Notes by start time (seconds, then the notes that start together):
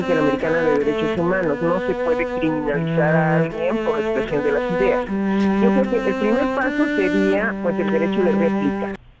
0.00 C4
0.41 B3
0.81 A3
1.18 B3
2.73 E3
3.50 A3
4.29 B3
5.07 G3
5.84 C4
6.62 D4
7.38 G3